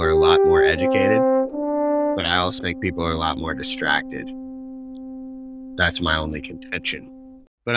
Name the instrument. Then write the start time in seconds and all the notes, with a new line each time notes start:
horn
0.00 G4
0.73 C4
1.51 D4
2.22 C4